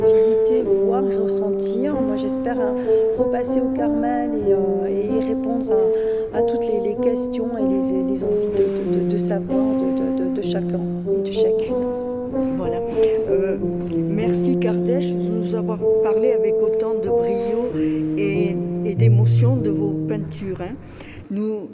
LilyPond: \new Staff \with { instrumentName = "tuba" } { \time 4/4 \tempo 4 = 95 a4 g2 c'4 | b8 a8 b8 c'8 d'4 g4 | c'4 a4 ais4 b4 | c'4 gis8 g8 f4 c'4~ |
c'8 f4 g8 a8 b4 c'8 | ais8 a8 g8 f8 e8 f4.~ | f4 a2 ais4 | dis4 f4 ais,4 dis4 | }